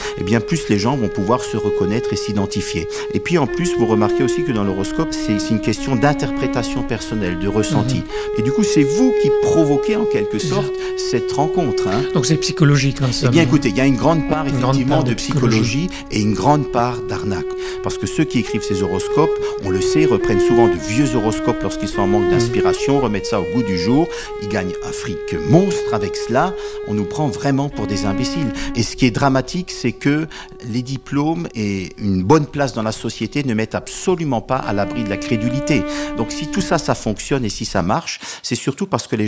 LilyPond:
\new Staff \with { instrumentName = "viola" } { \time 4/4 \tempo 4 = 52 gis'2. f'4 | dis'4 cis'4 dis'4 gis'4~ | gis'4 fis'2 cis'4~ | cis'2 fis'2 |
gis'4 fis'8 f'8 dis'4 f'8 fis'16 gis'16 | ais'4 gis'2. | cis'4 fis'2.~ | fis'2 d'2 | }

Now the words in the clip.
eh bien plus les gens vont pouvoir se reconnaître et s'identifier. Et puis en plus, vous remarquez aussi que dans l'horoscope, c'est une question d'interprétation personnelle de ressenti. Mhm. Et du coup, c'est vous qui provoquez en quelque sorte cette rencontre. Hein. Donc c'est psychologique. Hein, eh bien, écoutez, il y a une grande part effectivement de, psychologie, et une grande part d'arnaque. Parce que ceux qui écrivent ces horoscopes, on le sait, reprennent souvent de vieux horoscopes lorsqu'ils sont en manque mhm. d'inspiration, remettent ça au goût du jour. Ils gagnent un fric monstre avec cela. On nous prend vraiment pour des imbéciles. Et ce qui est dramatique, c'est que les diplômes et une bonne place dans la société ne mettent absolument pas à l'abri de la crédulité. Donc si tout ça, ça fonctionne et si ça marche, c'est surtout parce que les